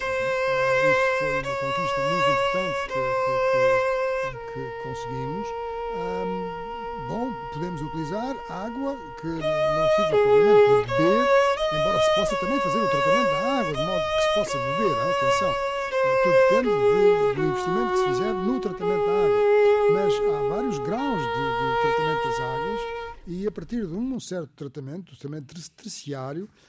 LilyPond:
\new Staff \with { instrumentName = "violin" } { \time 4/4 \tempo 4 = 83 c''2 cis''2 | c''2 ais'2~ | ais'1~ | ais'4 dis''4 gis'4 cis''4 |
dis''4 cis''2 dis''4 | cis''2 c''4 gis'4 | fis'2 gis'2~ | gis'4 ais'2. | }